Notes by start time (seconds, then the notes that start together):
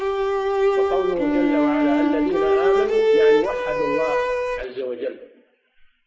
0.00 G4
1.18 D4
2.31 G4
2.89 A4
3.44 B4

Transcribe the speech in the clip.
وقوله جل وعلا الذين آمنوا يعني وحدوا الله عز وجل.